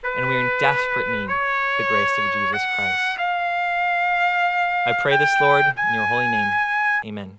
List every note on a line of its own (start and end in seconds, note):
0.03 1.28 B4
1.28 2.53 C#5
2.53 3.17 F#5
3.18 5.09 F5
5.09 5.73 G5
5.76 7.02 G#5